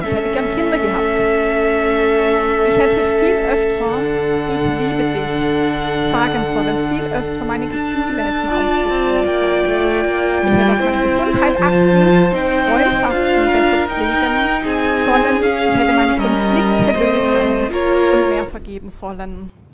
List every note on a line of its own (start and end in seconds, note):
0.00 3.86 A3
0.00 3.88 C#4
0.00 8.49 A4
0.00 3.85 E5
3.86 7.70 D3
3.86 8.49 D4
3.86 7.71 F#5
7.71 8.88 D4
7.71 9.25 A5
8.49 10.80 F4
8.49 10.79 D5
8.88 9.24 C4
9.24 9.63 A#3
9.24 11.56 G5
9.67 10.05 A3
10.05 10.42 A#3
10.42 10.79 G3
10.79 11.56 C4
10.79 11.57 E4
10.79 13.46 C5
11.56 12.31 F3
11.56 12.31 F4
11.56 12.33 A5
12.31 13.08 C4
12.31 13.08 D#4
12.31 13.10 G5
13.10 13.87 D4
13.10 13.88 F4
13.10 13.87 F5
13.46 14.61 A#4
13.87 14.64 D#4
13.87 15.41 D#4
13.87 14.66 G5
14.62 15.41 C4
14.62 16.16 G#4
14.62 15.42 G#5
15.41 16.16 C#4
15.41 16.95 C#4
15.41 16.18 F5
16.16 16.93 G3
16.16 16.93 A#4
16.16 17.72 D#5
16.93 17.70 A3
16.93 17.69 C4
16.93 17.70 C5
17.69 18.47 A#3
17.69 18.46 F4
17.69 18.48 A#4
17.69 18.50 C#5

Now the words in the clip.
Ich hätte gern Kinder gehabt. Ich hätte viel öfter, ich liebe dich, sagen sollen, viel öfter meine Gefühle zum Ausdruck bringen sollen. Ich hätte auf meine Gesundheit achten, Freundschaften besser pflegen sollen. Ich hätte meine Konflikte lösen und mehr vergeben sollen